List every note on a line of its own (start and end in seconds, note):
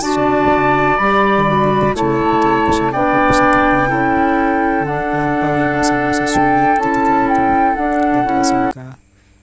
0.00 0.97 D4
0.00 0.98 F#4
0.00 1.95 D5
0.00 0.97 A5
0.97 1.94 G3
0.97 1.46 G4
0.97 1.94 B5
1.46 1.95 F#4
1.94 2.91 A3
1.94 2.92 E4
1.94 2.92 C#5
1.94 2.92 A5
2.92 3.90 B3
2.92 3.87 D4
2.92 3.89 D5
2.92 4.85 G5
3.87 4.86 C#4
3.87 4.84 E4
3.87 8.71 A4
4.85 6.77 D4
4.85 6.79 D4
4.85 6.30 F#5
6.33 6.79 G5
6.77 7.73 C#4
6.77 7.76 E4
6.77 7.27 A5
7.28 7.75 G5
7.75 8.24 D4
7.75 8.71 F#5
8.24 8.71 C#4
8.24 8.71 E4